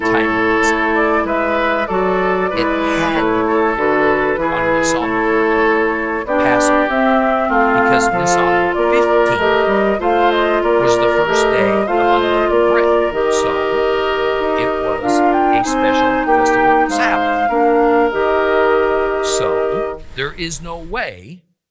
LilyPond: <<
  \new Staff \with { instrumentName = "flute" } { \time 4/4 \tempo 4 = 96 cis''4. d''8 e''4 d''4~ | d''4 cis''4 b'2 | cis''2 d''4 e''4 | f''2 d''4 dis''4 |
f''8 dis''8 d''4 dis''4 f''8 dis''8 | d''4 dis''2. | f''8 g''8 gis''4 g''4 f''4~ | f''4 dis''2. | }
  \new Staff \with { instrumentName = "oboe" } { \time 4/4 a'2 b'4 a'4 | b'4. a'4. gis'4 | a'2 g'2 | f'4 a'4 ais'2 |
c''4 ais'2 c''4 | ais'1~ | ais'4 c''4 g'4 c''4 | ais'1 | }
  \new Staff \with { instrumentName = "clarinet" } { \time 4/4 e'2. fis'4 | e'2 fis'4 e'4~ | e'2 d'4 c'4~ | c'4 f'2 g'4 |
f'2 g'4 f'4~ | f'4 g'2. | f'4 dis'2. | d'4 g'2. | }
  \new Staff \with { instrumentName = "bassoon" } { \time 4/4 a,4 a4 gis4 fis4 | gis4 a4 d4 e4 | a2 b4 c'4 | a4 f4 ais4 a8 g8 |
a4 ais4 a8 g8 a4 | ais4 dis2 dis'4 | d'4 c'4 ais4 gis4 | ais4 dis2. | }
>>